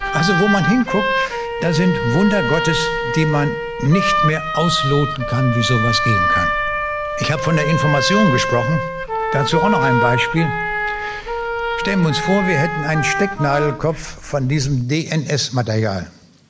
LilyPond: \new Staff \with { instrumentName = "oboe" } { \time 4/4 \tempo 4 = 139 g'2 c''4 ais'4~ | ais'1~ | ais'4 d''4 dis''2 | d''1~ |
d''4 c''2.~ | c''4 a'4 ais'2 | gis'2 ais'2 | gis'2 g'4 dis'4 | }